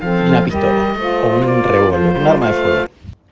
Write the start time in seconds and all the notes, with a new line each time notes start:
0.00 F3 C4 A4 F5
0.49 G3 G4 A#4 D#5
0.95 A3 F4 C5
1.44 A#3 D5
1.66 A#4
1.91 F3 A4 C5
2.16 G3 A#4
2.40 A3 C5 F5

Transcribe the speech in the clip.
y una pistola o un revólver, un arma de fuego.